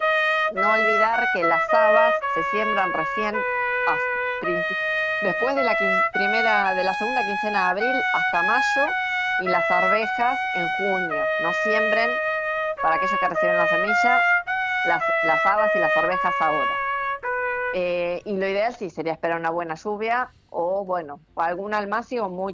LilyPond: \new Staff \with { instrumentName = "trumpet" } { \time 4/4 \tempo 4 = 108 dis''4 e''4 fis''8 e''8 dis''4 | cis''2 b'2 | dis''2 e''4 fis''4 | gis''2 fis''4 gis''4 |
fis''4 e''4 fis''2 | dis''2. cis''4 | dis''4 f''4 fis''4 e''4 | dis''4 cis''2 b'4 | }